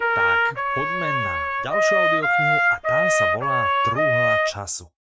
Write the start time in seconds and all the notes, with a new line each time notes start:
0.00 A#4
0.55 C#5
1.70 D#5
2.22 F5
2.83 D#5
3.40 C#5
3.94 D#5